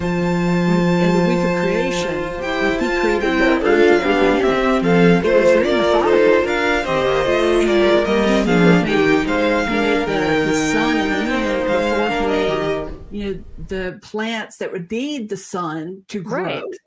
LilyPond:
<<
  \new Staff \with { instrumentName = "violin" } { \time 4/4 \tempo 4 = 149 a''1~ | a''2 g''4 a''4 | g''4 f''2 e''4 | f''4 c''4 d''4 c''4 |
f''4 dis''2 d''4 | dis''4 f''4 g''4 f''4~ | f''4 g''2.~ | g''4 f''4. dis''4. | }
  \new Staff \with { instrumentName = "violin" } { \time 4/4 c''1~ | c''1~ | c''8 ais'8 a'4 g'2 | a'4 c''4 ais'4 a'4 |
ais'4 c''2 ais'4~ | ais'4 gis'4 g'4 c''4 | ais'1 | c''2 ais'2 | }
  \new Staff \with { instrumentName = "viola" } { \time 4/4 f'1~ | f'2 g'4 f'4 | e'4 f'4 d'4 c'4~ | c'4 f'2.~ |
f'4 g'4 f'2 | ais8 c'8 d'4 dis'2 | d'4 dis'2.~ | dis'2 d'4 g'4 | }
  \new Staff \with { instrumentName = "cello" } { \time 4/4 f1~ | f4 f'4 e'4 f'4 | c'4 d'4 b4 c'4 | f4 a4 ais4 dis'4 |
d'4 c'8 ais8 a4 ais8 gis8 | g4 f4 dis4 gis4 | ais4 dis2 dis'8 d'8 | c'8 ais8 gis4 ais4 dis4 | }
>>